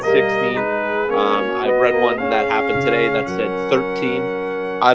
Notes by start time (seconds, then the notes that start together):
0.00 G3 A#3 A#4 D#5
0.53 G#3 D#4 G#4 B4
1.08 A#3 C#4 C#5
1.38 F#4
1.64 B3 D#5
1.90 A#3
2.17 C#4 G#4 F5
2.74 C#3
3.25 F#3 A#4 F#5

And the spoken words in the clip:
16. Um, I've read one that happened today that said 13. I